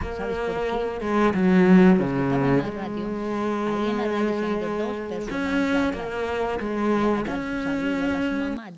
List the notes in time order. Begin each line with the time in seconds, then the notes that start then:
0.02 A#3
1.00 G#3
1.34 F#3
1.99 C#3
2.64 G#3
5.30 C#4
5.93 A#3
6.59 G#3
7.27 C#4